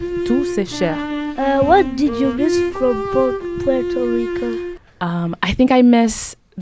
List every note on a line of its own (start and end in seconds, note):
0.00 0.67 F4
0.71 1.35 D4
1.35 2.03 C4
2.06 2.38 A#3
2.38 2.72 F4
2.73 3.40 G4
3.40 4.76 F4